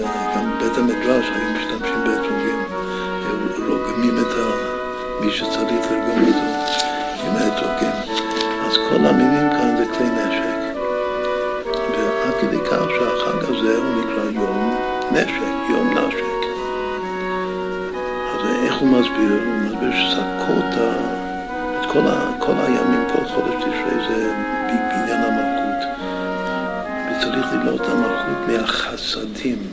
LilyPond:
<<
  \new Staff \with { instrumentName = "flute" } { \time 4/4 \tempo 4 = 67 gis'8 ais'8 b'4 cis''2 | dis''2 e''4 fis''4 | e''4 cis''4 fis''4 e''4 | d''4 e''4 d''4 cis''4 |
fis''4 gis''4 ais''2 | gis''2 fis''2~ | fis''2. gis''8 fis''8 | f''4 dis''2 cis''4 | }
  \new Staff \with { instrumentName = "oboe" } { \time 4/4 dis'4 gis'4 fis'8 gis'8 ais'4 | b'2 a'2 | b'4 a'2. | b'4 cis''4 b'4 ais'4 |
b'4 cis''4. b'8 cis''8 ais'8 | dis''4 cis''8 gis'8 ais'2 | b'4 cis''4 b'8 a'8 gis'4~ | gis'4 ais'4 gis'8 fis'8 f'4 | }
  \new Staff \with { instrumentName = "clarinet" } { \time 4/4 b8 cis'8 dis'4 cis'4 fis'4~ | fis'2 e'4 d'4 | b4 e'4 d'4 e'4 | fis'4 g'4 fis'4 e'4 |
fis'4 e'4 fis'2~ | fis'4 f'4 cis'2 | dis'4 cis'4 dis'2 | cis'4. c'16 ais16 c'4 cis'8 f'8 | }
  \new Staff \with { instrumentName = "bassoon" } { \time 4/4 gis2 ais4 fis4 | b2 cis'4 d'4 | gis4 a4 d'4 cis'4 | b4 ais4 b4 cis'4 |
dis'4 cis'8 b8 ais8 gis8 fis4 | b4 cis'4 fis2 | b4 ais4 b4 c'4 | cis'4 fis4 gis4 ais8 gis8 | }
>>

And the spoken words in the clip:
גם בית המדרש היו משתמשים באתרוגים, היו רוגמים את ה... מי שצריך לרגום אותו עם האתרוגים. אז כל המילים כאן זה כלי נשק, ועד כדי כך שהחג הזה הוא נקרא יום נשק, יום נשק. אז איך הוא מסביר? הוא מסביר שסקוטה, את כל, ה, כל הימים, כל חודש תשרי זה בעניין המלכות. וצריך לבנות את המלכות מהחסדים.